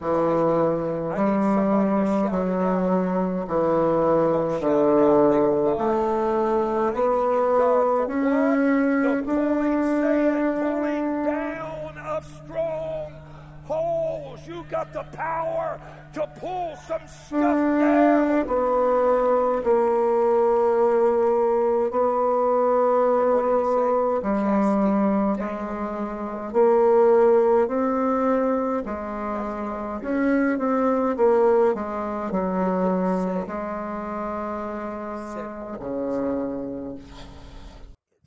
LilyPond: \new Staff \with { instrumentName = "bassoon" } { \time 4/4 \tempo 4 = 52 e4 g4 fis4 e4 | d4 a4 b4 cis'4 | d'2 d2~ | d2. d'4 |
b4 ais2 b4~ | b4 g4 gis4 ais4 | c'4 gis4 cis'8 c'8 ais8 gis8 | fis4 gis2 cis4 | }